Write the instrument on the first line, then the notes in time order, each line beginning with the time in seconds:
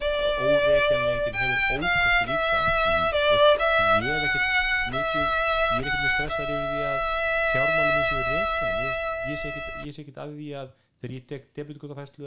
violin
0.00 D5
1.32 G5
1.81 F5
2.27 E5
3.12 D5
3.59 E5
4.01 F#5
4.92 E5
5.82 F#5
6.28 E5